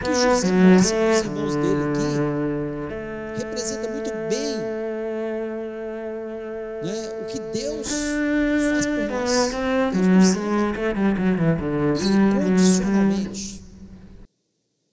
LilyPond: \new Staff \with { instrumentName = "cello" } { \time 4/4 \tempo 4 = 145 b4 fis4 a4 d4~ | d2. a4~ | a1~ | a1~ |
a2. d'4~ | d'2 b4 c'4 | fis4 gis4 a8 g8 fis8 e8 | d4 g4 fis4 g4 | }